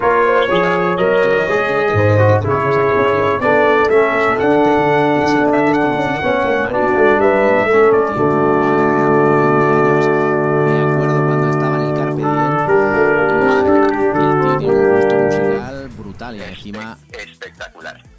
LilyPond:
<<
  \new Staff \with { instrumentName = "trumpet" } { \time 4/4 \tempo 4 = 123 cis''2 dis''2~ | dis''4 cis''2 d''4 | e''4 fis''2~ fis''16 e''8 fis''16~ | fis''4.~ fis''16 d''4 e''4~ e''16~ |
e''16 d''2.~ d''8.~ | d''1~ | d''4 a'4 ais'2 | a'8 g'8 a'4 g'2 | }
  \new Staff \with { instrumentName = "horn" } { \time 4/4 ais'8 c''8 cis''2. | c''4 gis'2 a'4~ | a'1~ | a'8. cis''4 fis'4 b'4 a'16~ |
a'8. fis'2.~ fis'16~ | fis'1~ | fis'2 g'8 fis'8 g'4~ | g'4 fis'4 d'2 | }
  \new Staff \with { instrumentName = "trombone" } { \time 4/4 f'4 gis'4 ais'4 gis'4~ | gis'8 fis'8 e'2 d'4 | cis'4 d'2.~ | d'8. cis'4 d'2 cis'16~ |
cis'8. a2.~ a16~ | a1~ | a4 d'2.~ | d'4. c'8 ais2 | }
  \new Staff \with { instrumentName = "tuba" } { \time 4/4 ais4 f4 fis4 gis4 | gis,4 cis4 cis'4 b4 | a4 d'8. d4 d'4~ d'16~ | d'16 cis'8 b8 ais8 b8 a8 g4 a16~ |
a8. d2.~ d16~ | d1~ | d2 g8 a8 ais8 c'8 | d'4 d4 g2 | }
>>